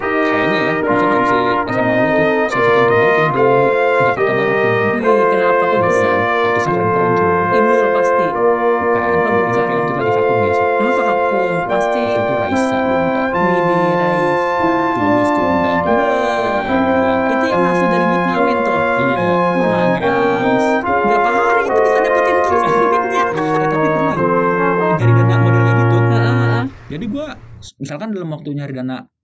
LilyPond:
<<
  \new Staff \with { instrumentName = "trumpet" } { \time 4/4 \tempo 4 = 72 dis''4 ais'4 dis''4 d''8 dis''8 | f''4 dis''4 c''4 d''4 | c''2 d''2 | f''2 g''2 |
a''2. g''4~ | g''4 gis''4 f''4 gis''4 | g''4 f''4 dis''4 cis''8 c''8 | cis''4 c''4 ais'2 | }
  \new Staff \with { instrumentName = "horn" } { \time 4/4 ais'2~ ais'8 a'8 ais'4 | c''4 ais'4 c''4. ais'8 | a'4 c''4 ais'2 | c''2 d''4 c''4~ |
c''2 d''2 | c''2 cis''4 c''4 | ais'4 gis'8 ais'8 c''4 ais'4~ | ais'4 a'4 f'2 | }
  \new Staff \with { instrumentName = "trombone" } { \time 4/4 g'4 f'4 dis'4 f'4~ | f'4 g'4 f'2~ | f'1~ | f'2. e'4 |
f'1 | e'4 f'2~ f'8 dis'8 | cis'8 dis'8 f'4 fis'8 f'4. | fis'8 dis'8 c'8 cis'16 dis'16 cis'2 | }
  \new Staff \with { instrumentName = "tuba" } { \time 4/4 dis'4 d'4 c'4 ais4 | a4 g4 a4 ais4 | f4 a4 ais2 | a2 ais4 c'4 |
f4 f'8 e'8 d'8 c'8 ais4 | c'4 f4 ais4 f4 | ais8 c'8 cis'4 a4 ais4 | dis4 f4 ais,2 | }
>>